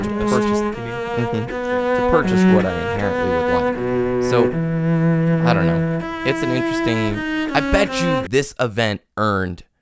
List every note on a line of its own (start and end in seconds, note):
0.00 0.73 G#3
0.73 1.48 A#3
1.50 2.23 B3
2.23 2.60 F#3
2.61 2.99 A#3
3.00 3.75 B3
3.76 4.51 B2
4.51 6.00 E3
6.00 7.12 E4
7.13 7.49 D#4
7.49 7.86 C#4
7.87 8.24 C4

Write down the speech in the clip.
or to dust. purchase You mean? Mm-hmm, Yeah. to purchase what I inherently would like. So, I don't know. It's an interesting. I bet you this event earned